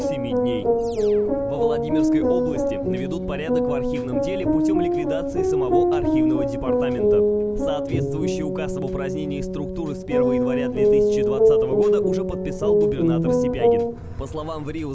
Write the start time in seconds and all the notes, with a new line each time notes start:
0.00 C#4
0.30 B3
0.64 A#3
0.95 G#3
1.27 C#4
1.57 A#3
1.88 D#4
2.22 B3
2.54 C#4
2.84 F#3
3.46 B3
4.11 C#4
4.45 D#4
4.74 F4
5.03 C#4
5.36 F#4
5.70 F4
6.03 D#4
6.34 C#4
6.66 B3
6.97 G#3
7.58 C#4
7.92 C#3
8.20 F#3
10.11 B3
10.75 G#3
11.37 A3
11.71 G#3
12.01 F#3
12.61 G#3
12.98 E3
13.24 B3
13.60 A#3